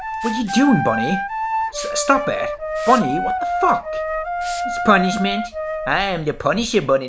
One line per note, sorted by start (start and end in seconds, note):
0.00 0.42 A5
0.47 1.28 G5
1.28 1.70 A5
1.72 2.57 D5
2.58 3.00 D#5
3.00 3.39 F#5
3.39 3.81 F5
3.82 4.24 D#5
4.24 5.51 F5
5.51 5.94 D#5